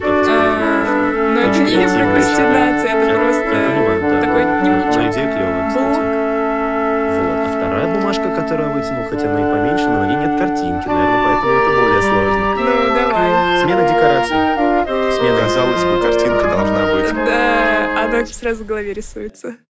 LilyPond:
<<
  \new Staff \with { instrumentName = "flute" } { \time 4/4 \tempo 4 = 105 d''4 e''2 fis''4~ | fis''4 e''2 fis''4~ | fis''4 e''2.~ | e''1 |
fis''2. a''4 | ais''2~ ais''8 a''4. | f''4 g''8 f''8 dis''2 | d''4 dis''4 c''2 | }
  \new Staff \with { instrumentName = "oboe" } { \time 4/4 a'1~ | a'1~ | a'1~ | a'1~ |
a'2. d''4~ | d''2 e''4 c''4 | ais'2 c''2~ | c''8 ais'16 gis'16 ais'4 gis'2 | }
  \new Staff \with { instrumentName = "clarinet" } { \time 4/4 fis'4 e'8 d'8 cis'4 d'4~ | d'4 cis'8 d'8 e'4 d'4~ | d'4 cis'2.~ | cis'1 |
d'2. fis'4 | g'2. f'4~ | f'4 dis'8 f'8 g'4 f'4~ | f'4 dis'2. | }
  \new Staff \with { instrumentName = "bassoon" } { \time 4/4 d'4 cis'8 b8 a8 g8 fis8 e8 | d4 a8 b8 cis'8 a8 d8 e8 | fis8 d8 a2.~ | a1 |
d2. d'4 | ais4 g4 c'4 f4 | ais4 dis'8 d'8 c'8 ais8 gis8 f8 | ais8 gis8 g8 dis8 gis2 | }
>>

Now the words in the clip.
так использовать. А, но это не прокрастинация, это. Я- просто Я понимаю, да. такой но- дневничок. Но идея клевая, кстати. блок. Вот. А вторая бумажка, которую я вытянул, хотя она и поменьше, но на ней нет картинки, наверное, поэтому это более сложно. Ну, давай. Смена декораций. Смена, Казалось бы, картинка должна быть. Да, она сразу в голове рисуется.